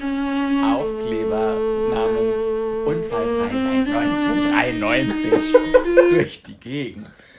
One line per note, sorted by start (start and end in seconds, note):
0.00 0.78 C#4
0.78 3.10 A3
3.10 3.49 A#3
3.50 3.85 C4
3.85 4.63 D4
4.65 5.82 D#4
5.84 6.23 F4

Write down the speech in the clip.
Aufkleber namens Unfallfrei seit 1993 durch die Gegend.